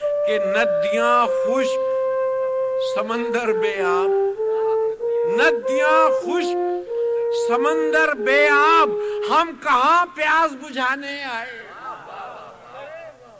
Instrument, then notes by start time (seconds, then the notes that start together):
horn
0.00 D5
1.24 C5
3.10 A#4
3.44 A4
3.75 G4
4.35 A4
4.99 A#4
5.62 C5
6.21 F4
6.87 A#4
8.15 G#4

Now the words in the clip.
کہ ندیاں خشک سمندر بے آب۔ ندیاں خشک سمندر بے آب۔ ہم کہاں پیاس بجھانے آئے؟